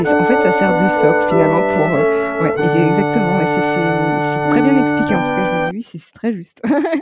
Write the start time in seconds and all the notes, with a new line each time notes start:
0.00 D4 A4 F#5
0.06 D4
0.35 C#4
0.65 B3 B4
0.96 A3
1.30 G3 E5
1.93 A3 C#4 A4
2.56 D3 D4 F#5
4.44 D4
5.08 B3 B4 G5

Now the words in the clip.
Et en fait, ça sert de socle finalement pour. Euh, ouais, exactement. Et c'est très bien expliqué. En tout cas, je me dis oui, c'est très juste.